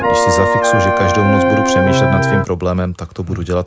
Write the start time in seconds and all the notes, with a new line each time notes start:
0.00 A#3 F4 D5 A#5
0.62 G5
1.23 C4 C5
1.84 C3 E4
2.15 A#4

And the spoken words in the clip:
Když si zafixu, že každou noc budu přemýšlet nad svým problémem, tak to budu dělat